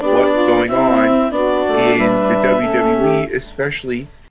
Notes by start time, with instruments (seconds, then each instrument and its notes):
0.00 bassoon B3, viola D4, saxophone G4, clarinet D5
0.32 saxophone F4
0.66 bassoon C4, viola C4, saxophone E4, clarinet E5
1.31 bassoon B3, viola D4, saxophone F#4, clarinet D5
1.68 bassoon A3
1.97 bassoon G3, saxophone B4, clarinet E5
2.60 bassoon A3, viola C#4, saxophone A4
2.95 saxophone G4